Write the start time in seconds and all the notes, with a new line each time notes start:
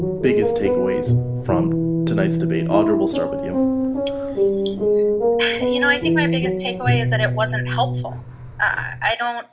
0.00 F#3
0.22 G#3
0.41 A#3
0.64 B3
1.06 B2
1.48 E3
2.70 E4
3.12 C#4
3.53 C4
3.94 C#4
4.35 G3
4.79 G#3
5.20 A#3
5.59 B3
6.01 E3
6.41 F#3
6.85 B2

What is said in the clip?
biggest takeaways from tonight's debate? Audra, we'll start with you. You know, I think my biggest takeaway is that it wasn't helpful. Uh, I don't.